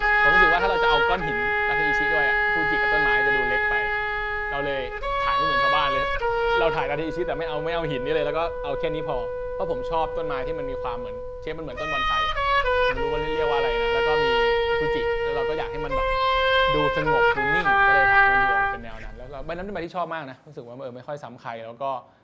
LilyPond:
\new Staff \with { instrumentName = "oboe" } { \time 4/4 \tempo 4 = 102 gis'4 ais'4 gis'2~ | gis'1~ | gis'8 cis''2 ais'4 b'8~ | b'1~ |
b'1 | dis''4 cis''8 b'8 ais'2~ | ais'2. c''4~ | c''4 ais'8 gis'8 g'2 | }